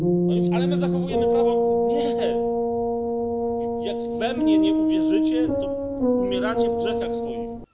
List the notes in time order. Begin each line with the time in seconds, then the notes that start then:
0.00 F3
1.11 A#3
4.37 D#4
5.47 C#4
6.00 B3
6.54 A#3